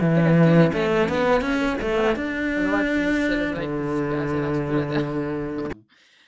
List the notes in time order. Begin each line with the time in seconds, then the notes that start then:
0.00 E3
0.72 A3
1.08 B3
1.41 C#4
1.81 A3
2.16 D4
3.56 D3